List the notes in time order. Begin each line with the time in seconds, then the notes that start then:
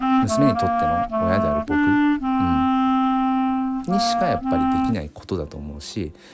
0.00 C4
0.27 A3
0.54 A#3
1.09 A3
1.67 D4
2.19 C4
3.86 A#3
4.41 C4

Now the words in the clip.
娘にとっての親である僕、うん、にしかやっぱりできないことだと思うし、